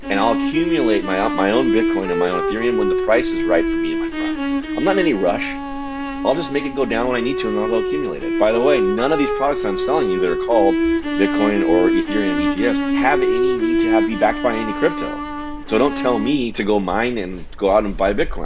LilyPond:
\new Staff \with { instrumentName = "viola" } { \time 4/4 \tempo 4 = 117 cis'4 e'4 d'4 e'4 | a'8 g'8 fis'4 e'2 | dis'8 cis'8 dis'4 cis'2~ | cis'2 fis'2 |
e'8 fis'4 gis'4 fis'4.~ | fis'8 e'4 d'4 e'4 d'8~ | d'8 cis'4 fis'4 e'4 d'8~ | d'2~ d'8 cis'4. | }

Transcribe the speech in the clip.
And I'll accumulate my my own Bitcoin and my own Ethereum when the price is right for me and my friends. I'm not in any rush. I'll just make it go down when I need to and I'll go accumulate it. By the way, none of these products I'm selling you that are called Bitcoin or Ethereum ETFs have any need to have be backed by any crypto. So don't tell me to go mine and go out and buy Bitcoin.